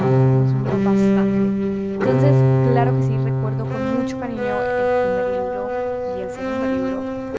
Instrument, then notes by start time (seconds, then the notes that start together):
double bass
0.00 C3
0.69 G3
2.04 C3
3.70 C4
4.36 B3
6.35 C4